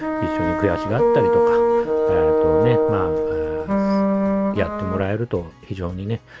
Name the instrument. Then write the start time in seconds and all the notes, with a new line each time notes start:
bassoon
0.00 D#4
0.97 A#3
1.84 D#3
3.66 G3
4.54 G#3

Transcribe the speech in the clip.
一緒に悔しがったりとか、えーとね、まあ、やってもらえると非常にね、